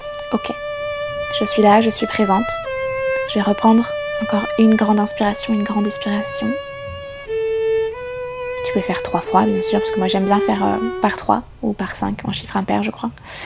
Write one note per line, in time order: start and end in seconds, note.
0.00 1.98 D5
1.99 2.64 E5
2.64 3.27 C5
3.27 5.25 D5
5.29 7.27 C#5
7.27 7.92 A4
7.92 9.24 B4
9.25 10.20 A4
10.20 10.53 G4
10.55 11.21 F#4